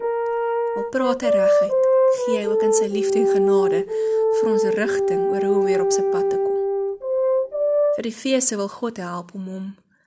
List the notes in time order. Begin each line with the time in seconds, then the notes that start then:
0.00 A#4
0.96 C5
1.22 D5
1.69 C5
2.17 B4
2.43 A4
2.89 G4
3.87 A4
4.82 G4
7.01 C5
7.51 D5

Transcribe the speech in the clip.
Al praat hy reguit, gee hy ook in sy liefde en genade vir ons rigting oor hoe om weer op sy pad te kom. Vir die feeste wil God help om hom